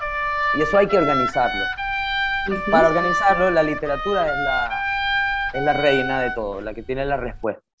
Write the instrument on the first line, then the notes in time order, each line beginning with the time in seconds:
oboe
0.00 D5
0.88 E5
1.32 F#5
1.77 G5
2.50 D5
3.84 D#5
4.26 F5
4.69 G5
5.53 F#5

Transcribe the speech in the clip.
Y eso hay que organizarlo. Para organizarlo, la literatura es la, es la reina de todo, la que tiene la respuesta.